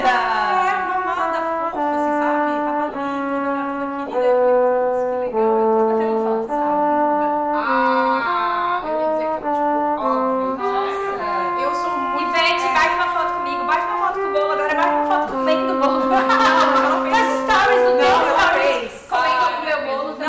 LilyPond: \new Staff \with { instrumentName = "trombone" } { \time 4/4 \tempo 4 = 102 fis'2 e'4 d'4~ | d'4 cis'2 b4~ | b4 a2 d'4~ | d'4 c'4 f'4 dis'4 |
d'4 c'4 g'4 f'4~ | f'1 | g'4 d'4 c'2~ | c'2 b4 e'4 | }